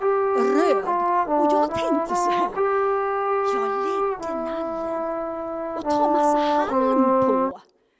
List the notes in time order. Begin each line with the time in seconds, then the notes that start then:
0.00 G4
0.85 F4
1.27 D4
1.68 E4
2.08 F4
2.56 G4
4.19 E4
5.83 D4
6.69 C4